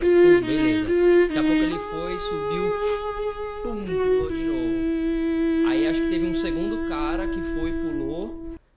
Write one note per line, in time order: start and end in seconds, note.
0.02 0.42 F4
0.42 0.85 D#4
0.87 1.29 F4
1.29 1.70 D#4
1.70 3.85 G#4
3.87 4.29 F#4
4.29 8.57 E4